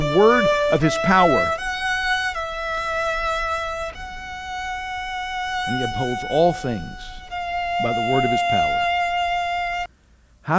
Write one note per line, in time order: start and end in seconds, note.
0.00 0.79 D5
0.81 1.58 E5
1.58 2.34 F#5
2.34 3.92 E5
3.94 7.30 F#5
7.30 9.86 F5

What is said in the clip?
Word of His power. And He upholds all things by the Word of His power. How